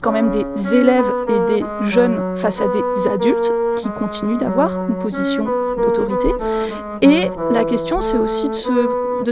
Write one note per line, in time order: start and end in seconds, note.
0.02 0.62 C#3
0.62 0.94 C#4
0.95 1.26 B3
1.26 1.58 A#3
1.60 1.90 G#3
1.90 2.54 F#3
2.55 3.18 B3
3.18 3.82 A#3
3.82 4.45 G#3
4.45 5.09 F#3
5.11 5.43 C#4
5.44 5.76 B3
5.76 6.07 A#3
6.07 6.38 B3
6.38 6.67 A3
6.67 6.99 G#3
7.03 7.35 F#3
7.35 7.96 E3
7.96 8.59 A3
8.63 9.25 B3